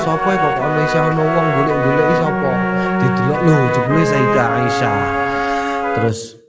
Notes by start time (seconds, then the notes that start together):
0.00 A#3 F#4 F#5
0.09 C#5
0.57 B3 B4 D#5
1.12 A#3 C#5 E5
1.67 B3 B4 D#5
2.24 F#3 A#4 C#5
3.32 B3 B4 D#5
3.87 G#3 G#4 C5
4.42 C#4 C#5 F5
5.82 B4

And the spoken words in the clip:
sapa kok ana isih ana wong golek-goleki sapa. Didelok lho jebule Sayyidah Aisyah. Terus